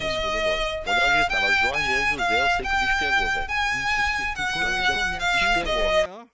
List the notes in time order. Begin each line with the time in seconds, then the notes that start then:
0.00 D#5
0.86 F5
1.29 G5
1.73 G#5
2.18 F5
2.63 G5
3.48 G#5
4.35 F#5
5.19 F5
5.65 D#5